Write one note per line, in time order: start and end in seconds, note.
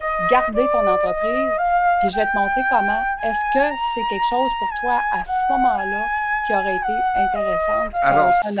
0.00 0.52 D#5
0.53 1.06 D5
1.06 1.58 D#5
1.58 2.10 F5
2.12 3.17 G5
3.17 3.68 G#5
3.68 4.70 A#5
4.70 5.23 G#5
5.26 5.77 F#5
5.77 6.82 G#5
6.82 7.35 F#5
7.35 7.88 D#5
7.92 8.42 F5